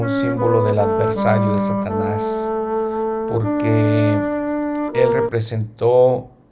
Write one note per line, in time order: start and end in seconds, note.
0.00 0.36 C#4
0.36 0.74 B3
0.77 1.14 A3
1.14 1.87 G3
1.87 3.39 A3
3.42 4.92 D4
4.92 5.29 A#3